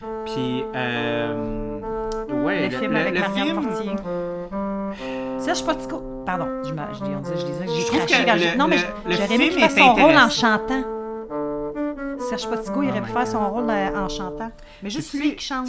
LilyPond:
\new Staff \with { instrumentName = "bassoon" } { \time 4/4 \tempo 4 = 133 a2 d2 | a4 d'4 c'4 g4 | a8 g8 f4 g4 c4~ | c2 c'4 gis8 g8 |
f4 ais4 f4 fis8 gis8 | a8 b8 cis'4 d'4 a4~ | a4 d4 d'8 cis'8 b8 a8 | g4 a4 d2 | }